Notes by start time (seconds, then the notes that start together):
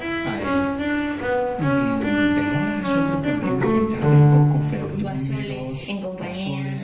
0.00 E4
0.42 C#4
0.78 D4
1.20 B3
1.61 C#4
2.03 D4
2.82 C#4
3.23 D4
3.41 F#3
3.63 A3
4.02 D3